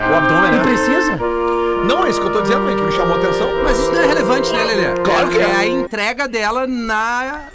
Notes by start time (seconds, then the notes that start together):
0.00 C4 D#4 G4 C5
0.58 A4
1.17 A#3 F4 A#4 D5
1.75 G#3
2.36 G3 G4
2.93 F3
3.52 E3 C5
4.71 F3 F4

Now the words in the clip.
O abdômen, E né? precisa? Não, é isso que eu tô dizendo, é que me chamou a atenção. Mas isso não é relevante, né, Lelê? Claro que é. É a entrega dela na.